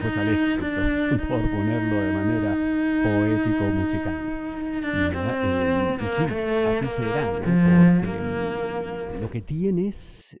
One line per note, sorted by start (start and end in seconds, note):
0.00 0.58 D#4
0.60 1.18 D4
1.19 4.82 D#4
4.82 5.11 D4
5.14 5.99 C4
5.99 6.28 A#3
6.29 6.83 A3
6.83 7.41 A#3
7.45 8.04 F3
8.05 9.21 A#3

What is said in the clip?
pues al éxito, por ponerlo de manera poético musical. Em, y sí, así será, ¿no? Porque mm, lo que tienes